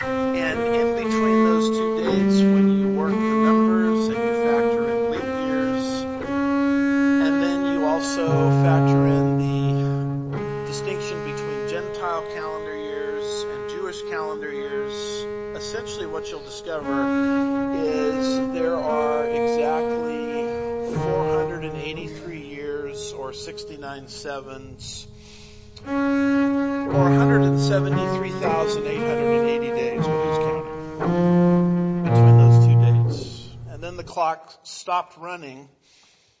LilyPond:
\new Staff \with { instrumentName = "double bass" } { \time 4/4 \tempo 4 = 58 c'8 ais8 a4 g4 a4 | ais4 c'4 cis'2 | cis2 gis2~ | gis1~ |
gis16 cis'4 c'4 ais4.~ ais16~ | ais16 dis4 gis2~ gis8.~ | gis4 cis'4 cis4 fis8 gis8 | ais4 dis4 f4 ais,4 | }